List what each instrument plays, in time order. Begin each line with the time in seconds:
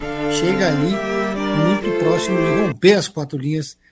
0.00 cello D3, viola D4, violin A4 F5
0.44 viola C4
0.90 cello G3, viola A#3, violin G4 E5
1.34 viola D4, violin A#4 D5
1.81 cello A3, viola F4, violin A4 C5
2.25 viola E4, violin G4